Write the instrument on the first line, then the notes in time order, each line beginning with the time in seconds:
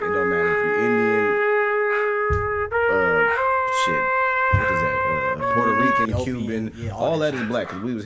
trumpet
0.00 G#4
2.71 A#4
3.36 C5
5.39 C#5